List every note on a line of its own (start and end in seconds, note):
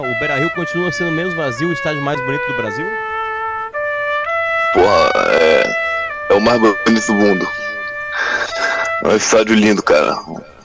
0.02 0.54 E5
0.54 1.56 D5
1.56 2.09 C#5
2.13 2.65 B4
2.65 3.72 A4
3.73 4.25 D5
4.25 4.77 E5
4.77 5.30 F#5
5.30 6.09 E5
6.09 8.48 D5
8.50 9.03 E5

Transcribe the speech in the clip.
O Beira Rio continua sendo mesmo vazio o estádio mais bonito do Brasil? Porra, é. É o mais bonito do mundo. É um estádio lindo, cara.